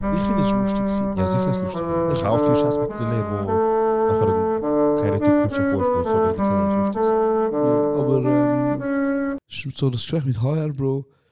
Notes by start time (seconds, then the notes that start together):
0.01 G3
1.15 F#3
1.73 E3
2.30 D3
2.88 G#3
3.46 A3
4.60 D3
5.19 D4
5.50 C#4
5.77 B3
6.03 A3
6.37 G3
6.93 A3
7.50 D3
8.22 D4
8.78 C#4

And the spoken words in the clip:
Ich finde, es ist lustig gewesen. Ja, sicher ist es lustig, Bro. Es Ich habe auch viel Scheiß gemacht in der Lehre, wo nachher ein- keine Retourkutsche kommst, wo sogar die gesagt haben, ist lustig gewesen. Ja, aber ähm, es so das Gespräch mit HR, Bro.